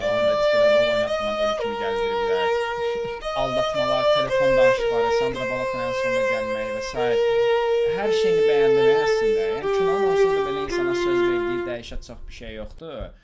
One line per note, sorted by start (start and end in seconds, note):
0.00 1.07 D5
1.07 1.59 D#5
1.59 3.19 A#4
3.21 3.74 D#5
3.74 4.28 D5
4.29 4.78 C5
4.78 5.31 A#4
5.34 6.94 C5
6.94 8.01 A#4
8.01 9.61 A4
9.61 10.68 G4
10.69 11.77 F4